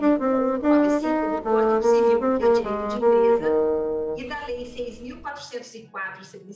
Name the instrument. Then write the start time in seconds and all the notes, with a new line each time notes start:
bassoon
0.00 D4
0.19 C4
0.61 D4
1.01 D#4
1.44 A3
1.81 A#3
2.19 C4
2.41 A#3
2.63 G#3
2.99 A#3
3.39 D#3